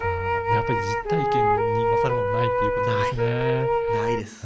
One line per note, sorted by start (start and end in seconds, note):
0.00 1.03 A#4
1.05 1.57 G#4
1.57 2.08 A#4
2.08 3.13 B4
3.17 4.21 A#4